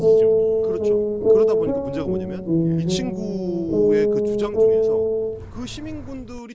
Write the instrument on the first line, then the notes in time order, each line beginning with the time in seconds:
tuba
0.00 A3
0.79 G#3
1.23 A3
1.66 C#4
2.05 F#3
2.46 E3
2.85 F#3
3.71 G#3
4.53 A3